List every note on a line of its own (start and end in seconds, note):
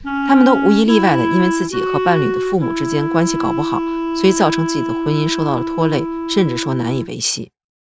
0.04 0.85 C#4
0.85 1.69 E4
1.69 2.55 F#4
2.58 7.08 E4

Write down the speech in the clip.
他们都无一例外的因为自己和伴侣的父母之间关系搞不好，所以造成自己的婚姻受到了拖累，甚至说难以维系。